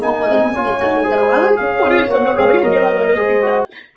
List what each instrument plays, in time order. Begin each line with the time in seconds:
0.00 tuba A#3, trombone D#4, horn D#5, trumpet G#5
0.29 tuba C4
0.53 tuba C#4, trombone F4, horn C#5
0.80 tuba D#4, trombone F#4
1.03 tuba G#3, trombone G#4, horn C5
1.56 tuba C#4, horn C#5, trumpet F5
1.85 tuba C4
2.07 tuba A#3, trombone F#4, trumpet F#5
2.34 tuba G#3, trombone G#4, trumpet F5
2.62 tuba F#3, trombone A#4, trumpet D#5
3.16 tuba G#3, trombone G#4, horn C5
3.42 trombone F#4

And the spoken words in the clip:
foco de luz mientras lo interrogaban? Por eso no lo habrían llevado al hospital.